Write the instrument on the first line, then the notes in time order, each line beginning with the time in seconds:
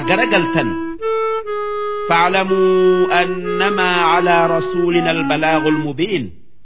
clarinet
0.00 E4
0.98 A4
1.43 G#4
2.44 F#4
3.40 G#4
3.90 F#4
4.89 B3
5.12 C#4
5.37 D#4